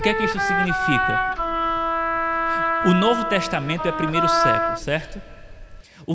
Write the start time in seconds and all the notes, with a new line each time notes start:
0.00 A4
0.36 G4
0.67 F#4
1.37 E4
3.76 D#4
4.13 E4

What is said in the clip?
que é que isso significa? O Novo Testamento é primeiro século, certo? O